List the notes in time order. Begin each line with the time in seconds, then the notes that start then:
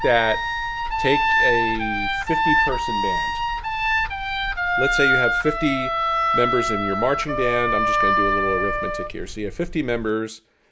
0.00 A#5
0.90 A5
1.79 G5
2.26 A5
2.71 A#5
3.63 A5
4.10 G5
4.56 F5
5.44 E5
7.27 D5